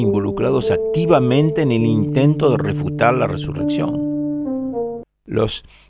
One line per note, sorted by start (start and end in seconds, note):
0.00 0.59 G3
0.60 1.77 A3
1.77 3.55 D3
3.55 4.44 D4
4.44 4.72 C4
4.72 5.02 A#3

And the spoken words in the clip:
involucrados activamente en el intento de refutar la resurrección. Los